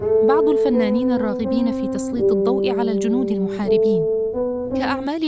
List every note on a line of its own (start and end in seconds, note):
0.00 0.72 A3
0.72 1.43 B3
1.43 2.16 C4
2.18 3.62 G3
3.65 4.33 A3
4.33 4.70 B3
4.71 5.07 C4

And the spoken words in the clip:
بعض الفنانين الراغبين في تسليط الضوء على الجنود المحاربين. كأعمال